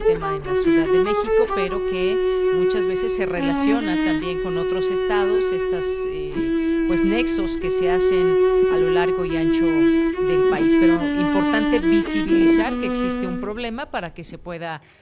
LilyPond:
\new Staff \with { instrumentName = "viola" } { \time 4/4 \tempo 4 = 142 a'8 g'8 fis'8 e'8 fis'8 gis'8 a'8 g'8 | fis'1 | cis'4 dis'4 fis'2~ | fis'2. e'4~ |
e'2 fis'2~ | fis'2 e'2 | fis'4 e'4 d'2 | e'8 dis'8 e'4 b2 | }